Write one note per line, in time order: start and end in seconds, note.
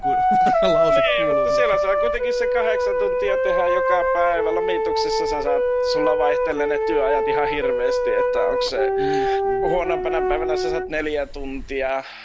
0.00 0.53 F#5
0.53 1.07 E5
1.07 2.16 D5
2.18 3.26 B4
3.26 4.35 C5
4.35 5.44 A4
5.44 6.53 B4
6.55 7.60 A4
7.60 8.69 B4
8.74 9.80 G4
9.80 10.89 F#4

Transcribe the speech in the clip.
kuin vanha lause niin, kuuluu. mutta siellä saa kuitenkin se kahdeksan tuntia tehdä joka päivä. Lomituksessa sä saat, sulla vaihtelee ne työajat ihan hirveästi, että onko se Mm, mm. huonompana päivänä sä saat neljä tuntia